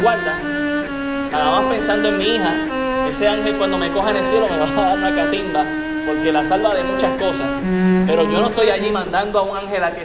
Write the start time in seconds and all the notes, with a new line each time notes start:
0.00 F4
0.41 D4
0.86 C#4
1.33 C4
1.77 D4
2.24 D#4
2.68 C4
3.11 C#4
4.02 C4
4.48 C#4
4.92 D4
5.35 D#4
6.73 C4
7.21 C#4
7.62 F#3
8.08 G#3
8.52 A#3
8.78 G#3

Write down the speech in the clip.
guarda, nada más pensando en mi hija, ese ángel cuando me coja en el cielo me va a dar una catimba, porque la salva de muchas cosas. Pero yo no estoy allí mandando a un ángel a que